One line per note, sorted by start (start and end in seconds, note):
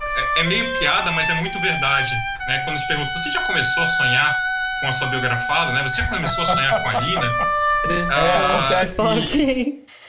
0.00 0.44 D5
0.44 0.92 C5
0.94 1.42 A5
1.43 2.39 G5
2.39 6.23 F#5
6.24 6.66 E5
6.66 6.90 F#5
6.96 7.19 E5
7.19 8.13 D5
8.13 8.61 C#5